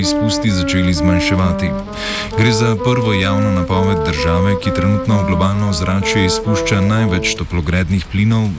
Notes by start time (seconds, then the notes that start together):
0.00 D4
0.46 C#4
0.94 D4
1.40 G3
1.84 G#3
2.29 A3
2.76 B3
3.22 C4
3.69 A3
4.14 B3
4.62 C4
5.06 G3
5.52 G#3
5.99 A3
6.43 E3
6.92 A2